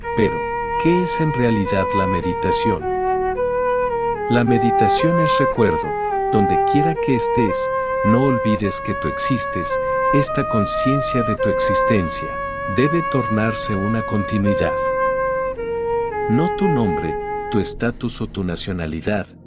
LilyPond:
\new Staff \with { instrumentName = "flute" } { \time 4/4 \tempo 4 = 108 ais'2. b'4 | ais'4 fis'4 b'4 ais'8 gis'8 | g'4 c''4 ais'8 gis'8 g'4~ | g'8 ais'4 c''2 cis''8~ |
cis''4. c''4 dis''4.~ | dis''8 c''4 cis''2~ cis''8~ | cis''2 c''2 | ais'4 gis'2. | }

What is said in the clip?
pero, ¿qué es en realidad la meditación? La meditación es recuerdo, donde quiera que estés, no olvides que tú existes, esta conciencia de tu existencia debe tornarse una continuidad. No tu nombre, tu estatus o tu nacionalidad,